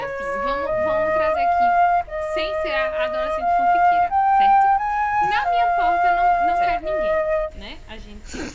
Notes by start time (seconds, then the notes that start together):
0.00 C#5
0.66 D#5
1.34 F5
2.07 D#5
3.40 F5
4.09 G5
4.77 G#5
5.44 F5
6.82 D#5